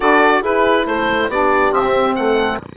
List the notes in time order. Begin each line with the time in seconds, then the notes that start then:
0.00 D4 F#4 A4 D5
0.41 E4 G#4 B4
0.86 A3 A4 C5
1.28 B3 D4 G4 D5
1.72 C4 E5
2.15 A3 A4 F#5